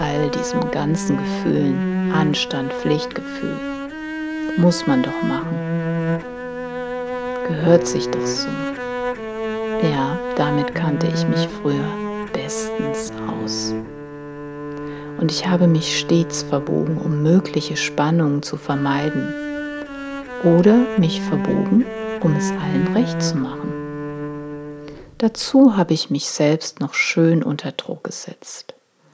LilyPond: \new Staff \with { instrumentName = "cello" } { \time 4/4 \tempo 4 = 77 b4 g4 fis4 b4 | cis'4 dis'4 e'4 e4 | b4.~ b16 b,4 cis'8 b8 a16~ | a8. b4 e4 gis4 a16~ |
a8. a,4 d2~ d16~ | d1 | d'4. cis'8 b8 a8 g4 | a8 g8 fis8 e8 d2 | }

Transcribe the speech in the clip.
all diesen ganzen Gefühlen, Anstand, Pflichtgefühl, muss man doch machen. Gehört sich doch so. Ja, damit kannte ich mich früher bestens aus. Und ich habe mich stets verbogen, um mögliche Spannungen zu vermeiden. Oder mich verbogen, um es allen recht zu machen. Dazu habe ich mich selbst noch schön unter Druck gesetzt,